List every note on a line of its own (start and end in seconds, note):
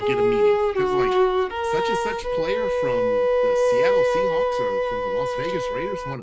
0.00 0.75 G#4
0.75 1.49 F#4
1.49 2.23 A#4
2.23 6.15 B4